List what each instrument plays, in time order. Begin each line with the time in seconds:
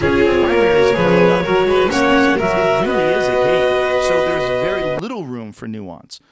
0.00 double bass C#4, viola F4, violin G#4, clarinet C#5
0.25 double bass C4
0.48 double bass A#3, violin A#4
0.73 viola F#4
0.93 double bass F3, viola G#4, violin B4
1.43 double bass F#3, viola F#4, violin A#4
1.65 double bass G#3, violin B4
1.89 double bass A#3, viola C#4, violin C#5, clarinet F#5
2.36 double bass F#3, viola F#4, violin A#4, clarinet E5
2.83 double bass B3, violin B4, clarinet D#5